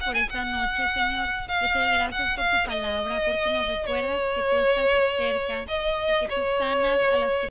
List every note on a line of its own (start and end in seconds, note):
0.00 0.14 F#5
0.14 0.29 G#5
0.29 1.48 F#5
1.48 2.08 F5
2.11 2.37 F#5
2.37 2.67 F5
2.69 3.86 D#5
3.86 5.66 C#5
5.67 6.27 D#5
6.29 7.49 C#5